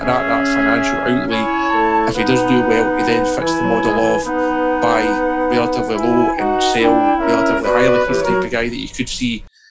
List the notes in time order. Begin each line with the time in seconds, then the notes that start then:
0.00 C#4 G#4 E5
1.28 E4 C#5 G#5
1.68 A3 A5
2.12 B3 D#4 B4 F#5
3.39 E3 E4 G#5
3.62 F#3
3.82 G#3
4.01 E3
4.22 B3 D#4 F#5
5.92 E4 G#5
6.37 D#4 F#4 F#5
6.75 D4 E4
6.82 G5
7.17 C#4 A#4 E5
7.62 B3 F#4 B4 D5
8.04 E3 G4 C#5
8.23 F#3 F#4 A#4